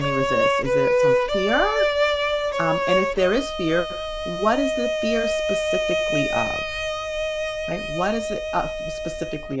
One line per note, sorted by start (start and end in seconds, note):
0.00 0.64 C#5
0.64 1.28 B4
1.28 2.51 D5
2.51 3.15 C#5
3.17 9.56 D#5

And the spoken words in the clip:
me resist? Is it some fear? Um, and if there is fear, what is the fear specifically of? Right? What is it uh, specifically